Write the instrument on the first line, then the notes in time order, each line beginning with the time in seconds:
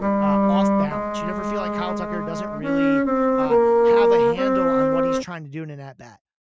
bassoon
0.00 G3
0.89 G#3
2.62 C#4
3.05 C4
3.48 A#3
4.35 C4